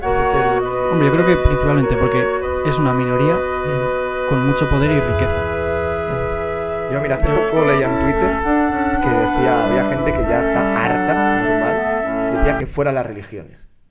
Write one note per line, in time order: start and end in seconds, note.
0.00 0.63 A#3
0.00 4.82 F#4
0.00 0.61 C#5
0.00 0.59 F#5
0.59 1.80 B3
0.59 1.81 B4
0.59 1.79 D#5
1.80 2.40 A#3
1.80 2.40 C#5
1.80 2.42 C#5
2.40 4.81 B3
2.40 7.20 B4
2.40 4.82 D#5
4.81 7.20 E3
4.81 7.22 G#4
4.81 8.42 E5
7.20 7.50 A3
7.20 7.80 A4
7.20 7.51 C#5
7.54 7.81 B3
7.54 7.82 D5
7.80 8.10 C#4
7.80 8.10 E4
7.80 8.99 A4
8.10 8.40 A3
8.10 8.41 C#4
8.42 10.23 D4
8.42 8.71 D4
8.42 9.62 F#5
8.71 9.01 C#4
8.99 9.31 B3
8.99 10.19 B4
9.33 9.63 A3
9.62 9.93 G3
9.62 10.82 E5
9.94 10.23 E3
10.22 10.53 A3
10.22 10.83 C#4
10.22 12.32 A4
10.53 10.81 G3
10.81 11.11 F#3
10.81 11.71 D4
10.81 11.42 F#5
11.14 11.41 G3
11.41 12.01 A3
11.41 12.60 E5
11.71 12.01 B3
12.01 12.60 A2
12.01 12.60 C#4
12.33 12.60 G4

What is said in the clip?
Ese es el... Hombre, yo creo que principalmente porque es una minoría con mucho poder y riqueza. Yo, mira, hace Yo- poco leía en Twitter que decía, había gente que ya está harta, normal, decía que fuera las religiones.